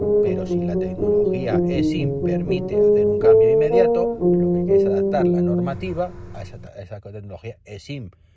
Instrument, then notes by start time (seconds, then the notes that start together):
tuba
0.00 G#3
0.25 F#3
0.49 F3
0.73 F#3
1.00 G#3
1.23 F#3
1.51 F3
1.73 D#3
1.97 C#3
2.21 F3
2.47 F#3
2.71 G#3
3.21 A3
3.70 A#3
4.20 F3
4.67 G3
5.18 F3